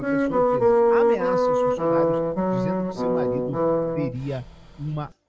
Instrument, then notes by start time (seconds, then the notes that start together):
bassoon
0.00 C#4
0.30 B3
0.59 A#3
1.17 B3
1.76 E3
2.34 F#3
2.94 B2
3.51 E3